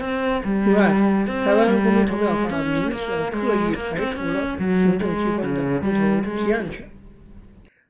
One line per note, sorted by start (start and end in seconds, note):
0.00 0.42 C4
0.44 1.27 G3
1.27 1.66 C4
1.66 2.08 G3
2.09 2.49 G#3
2.49 2.91 C#4
2.91 3.32 A#3
3.32 3.73 G#3
3.74 3.95 A#3
3.98 4.16 C4
4.16 4.57 C#4
4.58 5.00 F#3
5.02 5.42 G#3
5.42 5.82 C#3
5.82 6.23 G3
6.24 6.65 G#3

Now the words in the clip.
另外，台湾公民投票法明显刻意排除了行政机关的公投提案权。